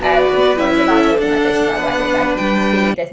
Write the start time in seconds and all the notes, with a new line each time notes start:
0.00 B3 F#4 B4 D5
0.56 C#4 E4 E5
0.88 A4
1.18 D4 F#5
1.76 B3 B4
2.36 G3 G5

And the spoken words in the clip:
um, one of the larger organizations i work with I, you can see there's